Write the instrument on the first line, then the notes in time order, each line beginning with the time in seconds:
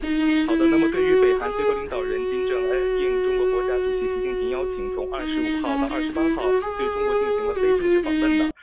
viola
0.02 D#4
0.47 E4
0.92 F#4
1.40 G#4
1.91 F#4
5.18 D#4
5.65 C#4
5.89 D#4
6.15 E4
6.39 F#4
6.61 G#4
7.55 F#4
7.80 F4
8.03 D#4